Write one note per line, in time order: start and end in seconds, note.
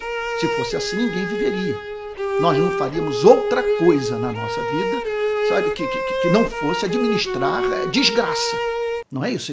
0.00 0.70 A#4
0.70 2.15 G#4
2.17 2.89 G4
2.93 4.34 G#4
4.34 5.04 A#4
5.04 5.76 G#4
5.77 6.49 C5
6.50 6.86 A#4
6.88 7.24 G#4
7.24 7.94 F#4
7.94 9.02 A#4